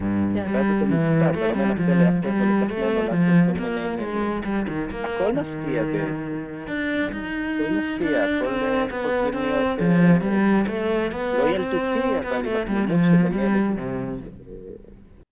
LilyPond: \new Staff \with { instrumentName = "cello" } { \time 4/4 \tempo 4 = 135 g,4 g4 e4 a8 g8 | f4 g4 a4 f4 | ais4 gis4 g8 dis8 ais4 | dis2. d'4 |
dis'2 d'4 c'4 | b4 c'4 f4 g4 | a4 b4 c'4. b8 | a8 g8 f4 g4 c4 | }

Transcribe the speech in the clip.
כן. ואז אתה מופתע, אתה לא מנסה להיאחז או לתכנן או לעשות כל מיני עניינים. הכל מפתיע בעצם. הכל מפתיע, הכל uh, חוזרים להיות uh, לא ילדותי, אבל עם התמימות של הילד הזה, של uh,